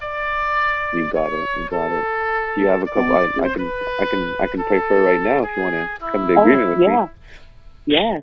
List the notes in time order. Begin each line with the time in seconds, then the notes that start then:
0.00 D5
1.14 C#5
1.71 A4
2.85 D5
3.43 C5
3.57 B4
4.57 A4
5.42 G#4
5.99 E4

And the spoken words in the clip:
You got it. You got it. Do you have a couple? I, I you. can I can I can pray for her right now if you want to come to Oh, agreement with me. yeah. Yes.